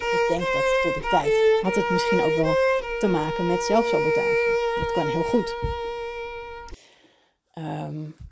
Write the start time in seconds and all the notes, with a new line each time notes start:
0.00 A#4
0.39 C5
1.02 A#4
1.23 A4
1.64 A#4
2.43 C5
2.81 A#4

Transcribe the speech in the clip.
Ik denk dat tot die tijd had het misschien ook wel te maken met zelfsabotage. Dat kan heel goed. Um,